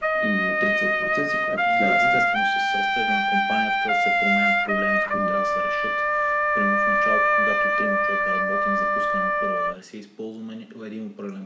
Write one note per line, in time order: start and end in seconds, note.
0.01 1.57 D#5
1.57 2.34 F5
2.34 3.88 G5
3.88 4.66 F5
4.67 5.06 D#5
5.09 9.75 D5